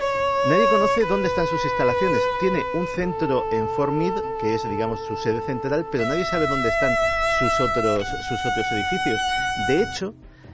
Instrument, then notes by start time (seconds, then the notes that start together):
violin
0.00 C#5
1.00 B4
3.00 A4
5.98 E5
8.00 F#5